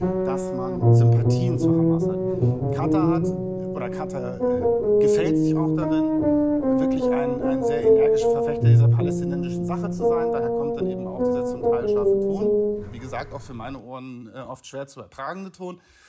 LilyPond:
\new Staff \with { instrumentName = "tuba" } { \time 4/4 \tempo 4 = 150 fis2 ais,4 b,4 | e4 fis4 b,8 cis8 dis8 e8 | fis2. b8 ais8 | gis4 dis4. dis'4 d'8~ |
d'8 c'4 b4 c'8 ais8 a8~ | a8 ais4 ais,4 f4.~ | f4 ais2 fis4 | b4 ais8 gis8 g4 gis4 | }